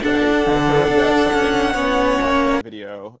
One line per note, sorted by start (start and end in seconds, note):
0.00 1.74 D4
0.00 0.46 D4
0.00 1.73 A4
0.00 2.61 F#5
0.46 0.86 D3
0.86 1.30 D4
1.32 1.74 C#4
1.73 2.17 B3
1.73 2.61 C#4
1.73 2.60 C#5
2.21 2.61 A#3